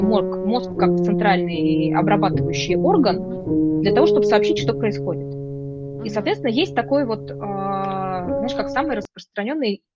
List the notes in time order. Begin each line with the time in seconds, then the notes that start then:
0.00 F#3
0.77 F3
1.53 D#3
2.33 C#3
2.68 F3
3.07 F#3
3.46 D#3
3.86 G#3
4.58 C#3
8.26 C#4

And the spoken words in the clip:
мозг, мозг как центральный обрабатывающий орган для того, чтобы сообщить, что происходит. И, соответственно, есть такой вот, а, знаешь, как самый распространенный